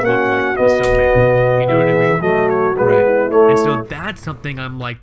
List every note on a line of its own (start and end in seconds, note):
0.00 0.55 A#3
0.00 0.55 C#4
0.00 1.67 F#4
0.00 0.56 F#5
0.55 2.19 B3
0.55 1.13 B3
0.55 1.65 D#5
1.14 1.68 B2
1.67 2.21 E3
1.67 2.20 G#4
1.67 2.21 E5
2.20 2.75 F#3
2.20 2.75 A3
2.20 3.01 F#4
2.20 2.49 D#5
2.49 2.76 C#5
2.76 3.29 G#3
2.76 3.30 B3
2.76 3.31 B4
3.04 3.86 E4
3.29 3.84 A3
3.29 3.85 C#5